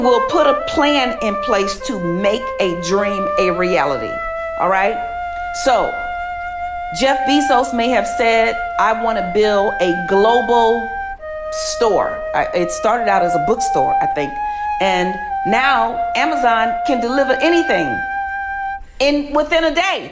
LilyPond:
\new Staff \with { instrumentName = "flute" } { \time 4/4 \tempo 4 = 102 c''8 d''8 e''4 d''4 c''4~ | c''4 d''4 e''2 | f''1 | g''4 f''2. |
g''2. dis''4~ | dis''2 f''4 g''4 | gis''2 g''4 f''4~ | f''4 g''2. | }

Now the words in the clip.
will put a plan in place to make a dream a reality, all right? So, Jeff Bezos may have said, I want to build a global store. It started out as a bookstore, I think. And now Amazon can deliver anything in within a day,